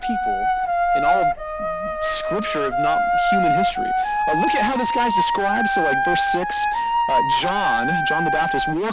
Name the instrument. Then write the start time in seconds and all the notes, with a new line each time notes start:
flute
0.00 F#5
0.66 F5
1.36 D#5
2.70 F5
3.73 F#5
4.03 G#5
4.74 A#5
5.37 G5
6.40 G#5
6.73 A#5
7.41 G5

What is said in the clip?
people in all of scripture, if not human history. Uh, look at how this guy's described. So, like verse 6, uh, John, John the Baptist, wore